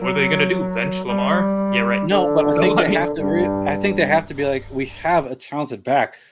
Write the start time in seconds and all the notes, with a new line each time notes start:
0.00 F#3
1.07 G3
2.09 D3
3.17 G2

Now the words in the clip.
What are they gonna do? Bench Lamar? Yeah, right. No, but I So, think I they mean- have to. Re- I think they have to be like, we have a talented back.